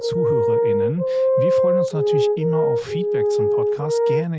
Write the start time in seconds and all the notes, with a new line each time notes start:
0.00 A#4
0.97 C5
1.91 G#4
2.37 A#4
2.86 G#4
3.78 A#4